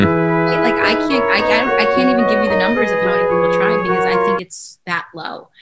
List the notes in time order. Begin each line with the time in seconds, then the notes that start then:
0.00 E3 E4 G#4 B4
0.54 E4
0.83 D#4
1.08 C#4 A#4 C#5
1.37 B3 D#4 B4
1.65 A#3 F#4 C#5
1.94 F#3
2.17 B3 D#5
2.48 A#3 D#4
2.74 G#3 G#4 B4
3.02 F#3
3.29 F3 C#5
3.85 F#3 F#4 A#4
4.12 F4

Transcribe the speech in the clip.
Right? Like I can't I, I I can't even give you the numbers of how many people tried because I think it's that low.